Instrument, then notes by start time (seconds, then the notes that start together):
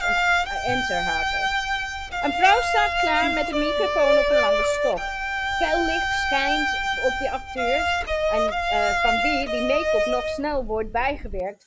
violin
0.00 F5
0.45 G5
2.11 F5
3.52 D5
4.97 G5
7.56 F5
8.06 D#5
8.51 F5
9.46 D#5